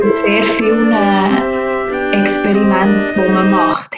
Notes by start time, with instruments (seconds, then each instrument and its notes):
0.00 tuba A3, cello E4, clarinet A4, trumpet C5
0.61 tuba B3, cello D4, trumpet D5
0.95 clarinet G4
1.25 cello C4, tuba C4, trumpet E5
1.89 tuba B3, cello D4, trumpet G5
2.50 tuba C4, cello C4, trumpet D#5
2.81 tuba A#3, cello D4
3.13 tuba G#3, cello D#4, clarinet C5
3.45 tuba G3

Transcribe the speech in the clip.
sehr vielen Experimenten, die man macht,